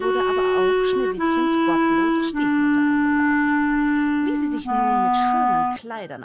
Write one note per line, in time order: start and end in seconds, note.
0.00 1.15 F#4
1.17 2.31 E4
2.31 4.62 D4
4.64 5.76 B3